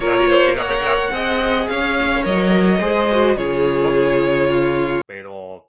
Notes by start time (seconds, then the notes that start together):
0.00 A#3 F4 A#4 C#5
0.27 C5
0.56 A#4 C#5 F#5
1.11 C4 G#4 D#5
1.67 C#4 C#5 F5
2.22 F#3 A#4 D#5
2.80 G#3 G#4 C5
3.11 F#4
3.36 C#3 F4 G#4 C#5
4.49 F4